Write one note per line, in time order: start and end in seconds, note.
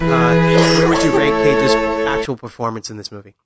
0.00 0.90 E3
0.00 2.25 E4
0.00 0.89 G#4
0.00 0.91 B4
0.89 2.25 A3
0.89 2.25 A4
0.89 2.25 C#5